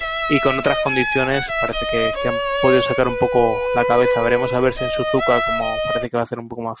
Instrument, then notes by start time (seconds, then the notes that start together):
violin
0.00 E5
0.64 D#5
0.85 G#5
1.31 F#5
1.48 E5
1.72 D#5
2.14 C#5
3.03 B4
4.76 D#5
5.19 E5
5.61 D#5